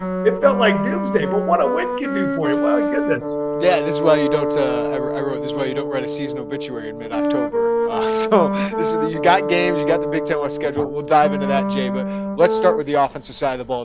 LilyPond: \new Staff \with { instrumentName = "bassoon" } { \time 4/4 \tempo 4 = 150 fis4 g2 fis4 | b4 cis'4 d'2 | d1~ | d1~ |
d4.~ d16 d'4 ais4 a16~ | a8. g4 a4 d4~ d16~ | d1 | g2. a4 | }